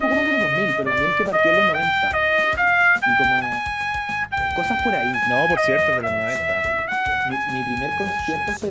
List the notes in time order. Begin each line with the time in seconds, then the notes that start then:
0.00 D#5
0.85 D5
1.32 D#5
1.74 G5
2.13 D#5
2.56 F5
3.01 G5
3.41 G#5
4.31 G5
5.13 G#5
5.56 D#5
6.02 E5
6.87 F#5
7.31 G#5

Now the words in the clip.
poco más de los 2000, pero también que partió en los 90. Y como cosas por ahí. No, por cierto, es de los 90. Mi, mi primer concierto fue